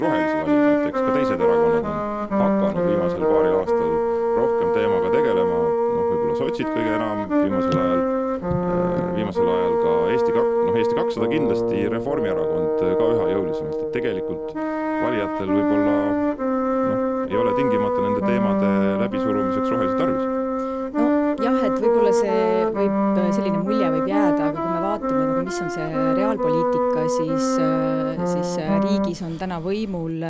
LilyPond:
\new Staff \with { instrumentName = "bassoon" } { \time 4/4 \tempo 4 = 66 dis'8 d'8 c'8 ais8 gis8 g8 f8 dis8 | ais2.~ ais16 dis'8. | d'16 c'4 f4 ais4.~ ais16~ | ais16 ais,4 dis2~ dis8. |
dis'4 d'4 c'4 b4 | g4 c'2 d'8 c'8 | ais8 a8 g4 c'8 d'8 e'8 c'8 | f'8 c'8 b4 c'4 f8 g8 | }